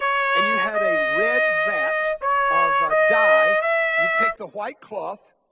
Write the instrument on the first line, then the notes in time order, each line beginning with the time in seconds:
trumpet
0.00 C#5
0.74 D#5
2.21 C#5
2.89 D#5
3.61 E5